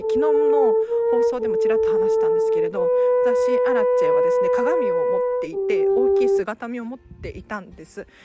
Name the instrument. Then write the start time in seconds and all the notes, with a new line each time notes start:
horn
0.00 A4
0.87 A#4
1.38 A4
2.73 B4
5.52 G4